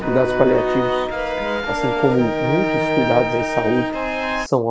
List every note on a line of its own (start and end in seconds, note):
0.00 0.54 B2
0.00 1.62 D#4
0.00 1.11 F#4
0.00 0.55 B4
0.54 1.08 B3
0.54 1.10 D#5
1.10 1.37 A#3
1.10 1.64 B4
1.10 2.17 F5
1.38 1.64 G#3
1.64 2.17 A#3
1.64 2.18 D4
1.64 3.93 A#4
2.17 3.39 D#3
2.17 4.46 D#4
2.17 3.93 G5
3.39 3.93 D#4
3.93 4.46 C4
3.93 4.46 C5
3.93 4.46 G#5